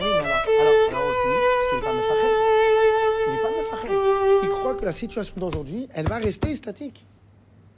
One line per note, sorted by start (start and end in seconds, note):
0.00 0.23 D5
0.23 0.45 E5
0.45 0.91 A4
0.92 1.81 B4
1.81 3.85 A4
3.87 4.78 G4